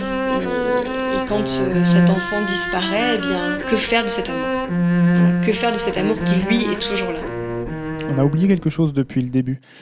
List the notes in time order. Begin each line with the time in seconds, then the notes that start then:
0.00 C4
0.43 B3
0.85 C4
1.29 C3
1.72 F3
2.15 F4
2.79 E4
2.98 D4
3.19 C#4
3.38 D4
3.62 C4
3.85 A#3
4.26 C4
4.68 F3
5.52 A#3
5.96 D#3
6.19 F3
6.41 G3
6.59 G#3
6.78 A#3
7.25 A#2
7.67 D#3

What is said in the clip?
et, et quand cet enfant disparaît eh bien que faire de cet amour? Voilà, que faire de cet amour qui, lui, est toujours là? On a oublié quelque chose depuis le début.